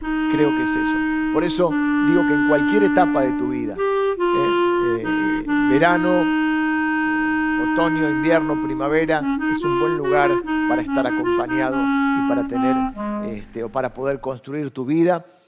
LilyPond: \new Staff \with { instrumentName = "clarinet" } { \time 4/4 \tempo 4 = 144 dis'1 | d'1~ | d'4 g'4 f'2 | dis'4 d'4 dis'2~ |
dis'1~ | dis'2 cis'8 dis'8 f'4 | fis'8 f'8 dis'4 cis'8 dis'8 f'8 dis'8 | cis'2 c'4 gis4 | }